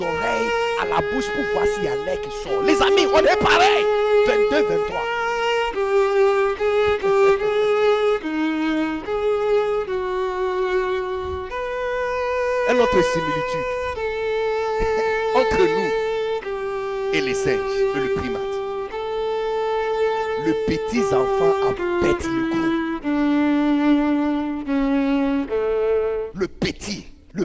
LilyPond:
\new Staff \with { instrumentName = "violin" } { \time 4/4 \tempo 4 = 73 ais'4 gis'2 g'4 | gis'2 ais'4 g'4 | gis'8 g'8 gis'4 dis'4 gis'4 | fis'2 b'2~ |
b'4 a'2. | g'2. a'4~ | a'4. g'4 f'8 e'4 | d'2 cis'4 a4 | }